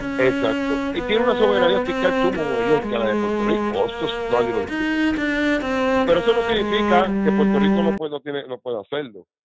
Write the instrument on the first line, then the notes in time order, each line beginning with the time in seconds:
cello
0.00 C#4
0.96 B3
1.86 C4
2.35 A#3
2.82 G#3
3.74 A#3
4.68 D#4
5.16 D4
5.61 C4
6.09 A#3
6.57 G#3
7.04 G3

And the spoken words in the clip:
Exacto. Y tiene una soberanía fiscal sumo mayor que la de Puerto Rico. Eso nadie lo discute. Pero eso no significa que Puerto Rico no puede, no tiene, no puede hacerlo.